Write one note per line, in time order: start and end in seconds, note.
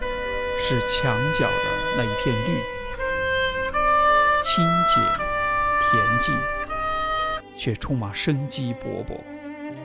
0.01 2.97 B4
2.98 3.72 C5
3.72 4.44 D5
4.44 5.18 E5
5.18 6.66 D5
6.68 7.40 D#5